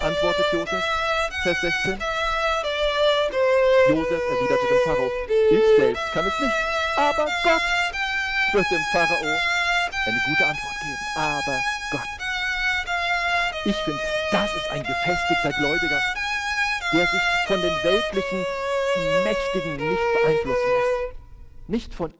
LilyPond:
\new Staff \with { instrumentName = "violin" } { \time 4/4 \tempo 4 = 91 d''4 e''4 fis''4 e''4 | d''4 c''4 b'2 | a'4 e''2 f''4 | g''4 gis''4 f''4 g''4 |
gis''2~ gis''8 fis''4 f''8~ | f''8 dis''2 f''4 fis''8~ | fis''8 gis''4 f''4 dis''4 cis''8~ | cis''2 ais'4 b'4 | }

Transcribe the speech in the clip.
antwortet Josef? Vers 16. Josef erwiderte dem Pharao, ich selbst kann es nicht, aber Gott wird dem Pharao eine gute Antwort geben. Aber Gott. Ich finde, das ist ein gefestigter Gläubiger, der sich von den weltlichen Mächtigen nicht beeinflussen lässt, nicht von